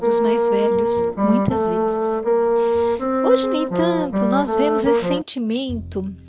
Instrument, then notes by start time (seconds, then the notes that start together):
bassoon
0.00 A#3
1.16 G3
1.48 A3
2.24 A#3
2.98 C4
3.70 F3
4.12 G3
4.46 A3
4.84 A#3
5.01 F3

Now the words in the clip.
dos mais velhos, muitas vezes. Hoje, no entanto, nós vemos esse sentimento